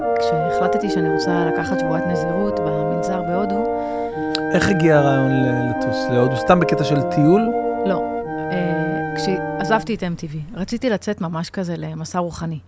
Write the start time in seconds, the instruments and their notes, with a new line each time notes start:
0.00 tuba A#3, horn A#4 D5, flute F5
0.39 horn G#4 C5
0.80 tuba D#4, horn G4 A#4, flute G5
1.23 tuba D4, horn F4
1.64 tuba C4, horn D#4 C5
2.09 tuba A#3
2.49 tuba G#3, flute F5
3.30 tuba A#3, horn D4 A#4
4.10 tuba D#3, horn D#4, flute G5
4.93 tuba D#4
5.34 tuba D4
5.74 tuba C4, horn C5
6.15 tuba A#3
6.57 tuba G#3, flute F5
6.97 tuba F3
7.41 tuba A#3, horn D4 A#4
8.23 tuba D#3, horn D#4, flute G5
9.04 horn D4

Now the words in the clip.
כשהחלטתי שאני רוצה לקחת שבועת נזירות במנזר בהודו, איך הגיע הרעיון לטוס להודו? סתם בקטע של טיול? לא. אה, כשעזבתי את MTV, רציתי לצאת ממש כזה למסע רוחני.